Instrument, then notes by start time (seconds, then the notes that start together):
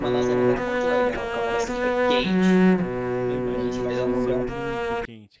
cello
0.01 B2
0.57 B3
1.15 A#3
1.67 B3
2.24 F#3
2.81 B2
4.47 A#3